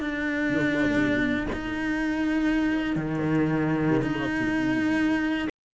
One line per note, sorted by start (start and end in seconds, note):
0.00 1.46 D4
1.52 2.95 D#4
2.95 4.01 D#3
4.01 5.48 D#4